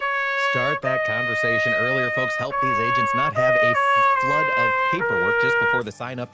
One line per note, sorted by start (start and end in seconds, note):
0.00 0.81 C#5
0.83 2.50 D#5
2.50 3.33 C#5
3.35 3.74 D#5
3.74 4.15 C#5
4.15 4.98 C5
4.99 5.83 A#4